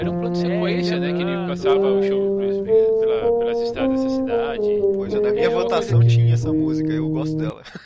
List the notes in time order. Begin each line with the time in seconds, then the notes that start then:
0.00 F3
1.61 G3
2.66 A3
3.21 A#3
3.78 C4
4.29 A#3
4.55 G#3
4.79 G3
5.09 G#3
5.36 A#3
5.89 A#2
6.42 D#3